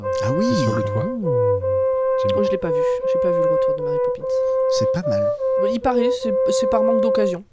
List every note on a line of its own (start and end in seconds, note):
0.01 1.21 C5
1.22 1.60 B4
1.60 2.60 C5
2.60 3.00 B4
3.00 3.77 C5
3.77 4.17 B4
4.20 5.00 C5
5.02 5.38 D5
5.38 5.78 C5
5.81 6.19 B4
6.19 7.37 C5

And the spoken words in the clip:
Ah oui, sur le toit. Oh. Oh, je l'ai pas vu. J'ai pas vu le retour de Mary Poppins. c'est pas mal. Il paraît, c'est c'est par manque d'occasion.